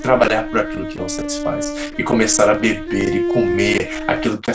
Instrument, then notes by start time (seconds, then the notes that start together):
viola
0.00 D#4
0.97 D4
1.93 D#4
2.87 F4
3.83 D#4